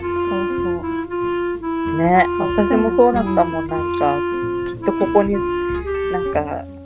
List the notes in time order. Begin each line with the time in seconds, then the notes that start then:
0.00 F4
0.79 E4
1.07 F4
1.59 E4
2.11 F4
3.22 E4
3.69 F4
4.79 E4
5.30 F4
5.83 G4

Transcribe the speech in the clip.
そうそう。うね。そう。私もそうだったもん、なんかきっとここになんか